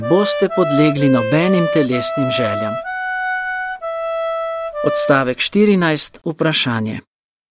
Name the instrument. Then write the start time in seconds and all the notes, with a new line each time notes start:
clarinet
0.00 D5
0.48 E5
0.96 C5
1.39 D5
1.91 E5
2.83 F#5
3.80 E5
4.72 D5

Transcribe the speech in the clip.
boste podlegli nobenim telesnim željam. Odstavek 14. Vprašanje.